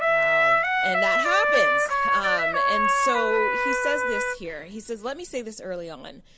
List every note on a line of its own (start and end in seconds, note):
0.00 0.63 E5
0.63 0.94 F#5
0.94 1.24 E5
1.24 1.87 D5
1.89 2.20 C#5
2.22 2.38 D5
2.38 2.53 E5
2.53 3.13 C#5
3.13 4.40 B4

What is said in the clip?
Wow. and that happens. Um, and so he says this here. He says, Let me say this early on.